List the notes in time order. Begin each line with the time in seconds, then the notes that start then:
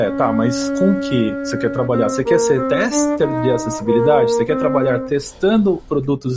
0.00 C#4
1.90 C4
2.24 A#3
2.54 C4
2.89 D4
3.19 D#4
3.85 A#3
4.46 C4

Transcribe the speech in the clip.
é, tá, mas com que você quer trabalhar? Você quer ser tester de acessibilidade? Você quer trabalhar testando produtos